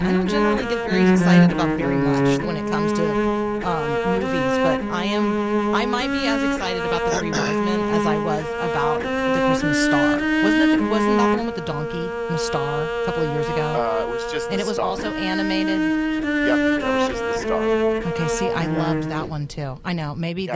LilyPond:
\new Staff \with { instrumentName = "cello" } { \time 4/4 \tempo 4 = 100 fis8 gis8 ais8 fis8 f8 dis8 cis4 | gis2 ais4 c'4 | gis2 cis'4 ais4 | gis2 ais4 c'4 |
d'4 dis'4 gis4 ais4~ | ais1~ | ais4 dis'2 d'4 | c'8 ais8 a4 ais4 dis4 | }